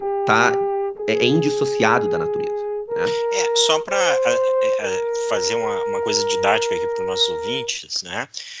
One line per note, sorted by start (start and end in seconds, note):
0.00 0.95 G4
0.95 2.88 G#4
2.88 3.84 A#4
3.88 4.81 C5
4.81 7.72 A#4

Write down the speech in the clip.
tá, é, é indissociado da natureza. Né? É, só para fazer uma, uma coisa didática aqui para os nossos ouvintes, né?